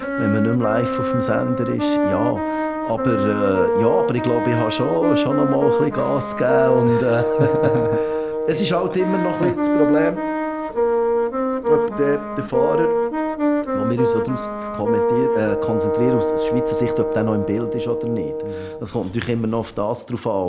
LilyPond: \new Staff \with { instrumentName = "bassoon" } { \time 4/4 \tempo 4 = 102 cis'4 c'2 d'4 | dis'4 c'4 ais4 dis'4~ | dis'8 d'8 c'8 ais8 gis4 ais4 | dis2.~ dis16 dis'8.~ |
dis'16 d'4 dis'4 ais4 c'8 ais16~ | ais16 gis4 ais4 dis'8 d'8 c'8 ais16~ | ais16 gis4 ais4 dis4.~ dis16~ | dis1 | }